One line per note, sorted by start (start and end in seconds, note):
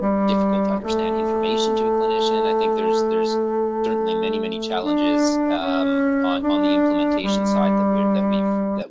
0.00 0.80 G3
0.83 4.82 A3
4.82 5.60 D4
5.60 6.40 C#4
6.41 7.21 D4
7.23 8.82 G3